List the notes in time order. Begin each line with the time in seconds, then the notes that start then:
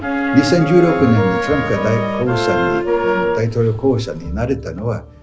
0.00 C#4 G#4 F5
0.57 G#4 C#5
0.85 C4
1.15 A#3 A#4
1.44 G#3
1.70 G3 D#5
2.25 A3 F4 C5 F5
2.83 A#3 A#4 C#5